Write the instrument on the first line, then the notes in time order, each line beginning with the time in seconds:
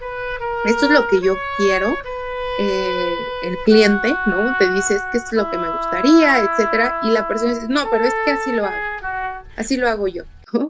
oboe
0.00 B4
0.40 A#4
1.21 C#5
2.04 B4
3.69 F#4
5.34 E4
7.83 A4
8.61 G#4
9.01 F#4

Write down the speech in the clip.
esto es lo que yo quiero, eh, el cliente, ¿no? Te dice, es que es lo que me gustaría, etcétera, y la persona dice, no, pero es que así lo hago, así lo hago yo.